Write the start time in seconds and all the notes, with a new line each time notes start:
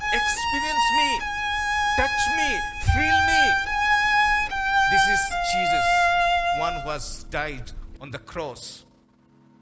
0.00 G#5
0.36 A#5
1.19 G#5
2.86 G5
3.66 G#5
4.50 G5
5.30 F5